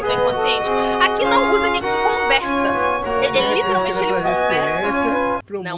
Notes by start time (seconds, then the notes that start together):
0.00 B3 G#4 B4 D#5
0.32 F#4 A4
0.62 C4 G#4
1.18 C#4 F4 F5
1.80 D#4 F#4 A#4 F#5
2.40 C#4 F4 C#5 G#5
2.73 B3
3.04 A#3 F#4 A#5
3.33 G#3 B4
3.59 F#3 C#5
3.91 A#4
4.21 B3 D#5 G#5
4.82 C#4 F4 C#5
5.09 B4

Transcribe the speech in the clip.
seu inconsciente. Aqui não, o Zenitsu conversa. É Ele- aqueles literalmente ele conversa. não